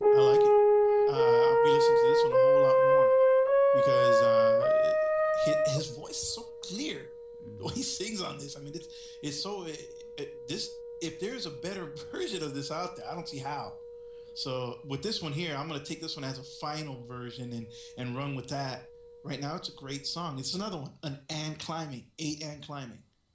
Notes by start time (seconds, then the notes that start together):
0.01 G#4
1.15 A#4
2.31 C5
3.46 C#5
4.62 D#5
5.76 A#4